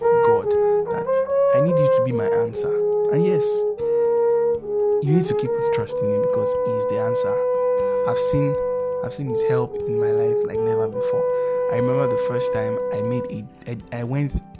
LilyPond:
\new Staff \with { instrumentName = "horn" } { \time 4/4 \tempo 4 = 143 ais'4 gis'4 ais'8 c''8 cis''4 | c''4 ais'4 gis'2~ | gis'4 ais'2 gis'4 | fis'8 gis'8 ais'4 b'2~ |
b'1~ | b'2 a'4 gis'4~ | gis'4 a'4 b'2~ | b'1 | }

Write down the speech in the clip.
God that I need you to be my answer. And yes, you need to keep trusting him because he's the answer. I've seen I've seen his help in my life like never before. I remember the first time I made a I, I went